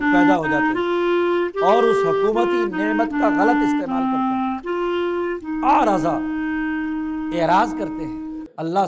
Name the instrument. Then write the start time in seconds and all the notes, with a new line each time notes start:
clarinet
0.00 D4
0.40 D#4
0.73 F4
1.54 G4
2.33 F4
2.69 D#4
3.09 D4
3.84 C4
4.63 F4
5.40 D#4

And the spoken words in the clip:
پیدا ہو جاتے ہیں اور اس حکومتی نعمت کا غلط استعمال کرتے ہیں۔ آ رضا، اعراض کرتے ہیں اللہ